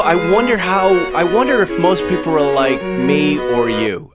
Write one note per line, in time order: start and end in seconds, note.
0.00 0.58 G#3
0.00 0.56 G#4
0.00 0.56 B4
0.00 0.56 F5
0.56 1.11 A#3
0.56 1.68 F#4
0.56 1.12 C#5
0.56 1.11 F#5
1.11 1.67 B3
1.11 1.67 B4
1.11 1.66 D#5
1.67 1.97 C#4
1.67 1.96 E4
1.67 2.23 G#4
1.67 3.33 C#5
1.96 2.24 B3
1.96 2.23 D#4
2.23 2.80 A#3
2.23 2.79 C#4
2.23 2.53 F#4
2.54 2.79 G#4
2.79 3.35 F#3
2.79 3.87 F#4
2.79 3.35 A#4
3.35 3.62 B3
3.35 3.87 B4
3.35 3.87 D#5
3.63 3.87 A#3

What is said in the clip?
I wonder how. I wonder if most people are like me or you.